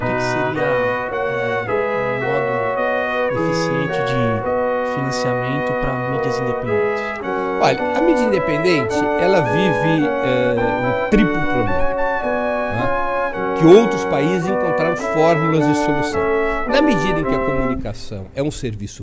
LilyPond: <<
  \new Staff \with { instrumentName = "trumpet" } { \time 4/4 \tempo 4 = 108 b'4 dis''4 fis''4 e''4~ | e''4 dis''4 cis''2 | dis''1 | e''4 fis''2 e''4 |
fis''4 gis''4 fis''4 g''4 | fis''4 a''16 gis''16 a''8 gis''2 | fis''2 d''4 e''4 | fis''4 e''4 d''4 e''4 | }
  \new Staff \with { instrumentName = "horn" } { \time 4/4 fis'4 b'4 cis''4 b'4 | cis''4. b'4. cis''4 | b'1~ | b'4 ais'4 b'4. a'8~ |
a'4 b'4 cis''4 b'4 | a'8 b'8 cis''4 d''4 cis''4 | ais'2 b'4 a'4~ | a'2 g'2 | }
  \new Staff \with { instrumentName = "trombone" } { \time 4/4 dis'4 fis'2 gis'4 | fis'2 gis'4 fis'4~ | fis'1 | gis'4 cis'4 d'4 e'4 |
d'2 cis'4 d'8 e'8 | fis'2. f'4 | cis'2 fis'4 e'4 | d'4 cis'4 d'4 c'4 | }
  \new Staff \with { instrumentName = "tuba" } { \time 4/4 b,4 b4 ais4 gis4 | ais4 b4 e4 ais4 | b2. ais4 | gis4 fis4 b4 cis'4 |
d'4 gis4 ais4 b8 cis'8 | d'4 cis'4 b4 cis'4 | fis2 b4 cis'4 | d'4 a4 b4 c'4 | }
>>